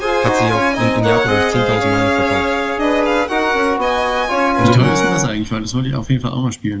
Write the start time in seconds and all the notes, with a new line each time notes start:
0.00 F4 G#4 C5 G#5
0.25 D#4 F#4
0.50 C#4 F4 C#5
0.73 C4 D#4 D#5
1.03 A#3 C#5 F#5
1.25 C4 G#4 D#5
1.53 G#3 C5 F5
1.77 C#4 C#5
2.76 D4 B4 D#5
3.05 F5
3.27 D#4 F#4 A#4 F#5
3.54 C#4
3.77 B3 D#5 G#5
4.28 C#4 F4 C#5
4.55 B4
4.78 F#3 C#4 A#4 F#5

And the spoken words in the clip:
Hat sich auch in, in Japan, glaube ich, 10.000 Mal nur verkauft. Und Wie so teuer ist denn das eigentlich? Weil das wollte ich auf jeden Fall auch mal spielen.